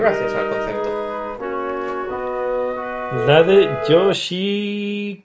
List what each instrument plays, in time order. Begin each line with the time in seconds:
0.00 tuba G3, trombone D#4, clarinet A#4, flute D#5
0.69 tuba G#3, clarinet G#4, flute B4
1.38 tuba A#3, trombone C#4, clarinet F#4, flute C#5
2.08 tuba B3, trombone B3, flute D#5
2.76 trombone F#4, clarinet B4
3.13 tuba A3
3.45 tuba G#3, trombone G#4, flute E5
3.79 tuba A3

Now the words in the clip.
graciosa el concepto. La de Yoshi